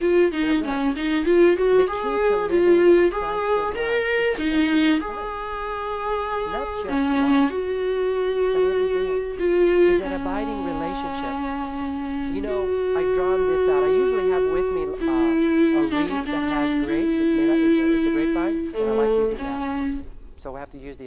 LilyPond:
\new Staff \with { instrumentName = "viola" } { \time 4/4 \tempo 4 = 96 f'8 dis'8 cis'8 dis'8 f'8 fis'8 gis'4 | f'4 gis'4 ais'4 dis'4 | gis'2. cis'4 | fis'2. f'4 |
cis'1 | fis'1 | e'4. d'16 cis'16 d'4 e'4~ | e'2 a4 cis'4 | }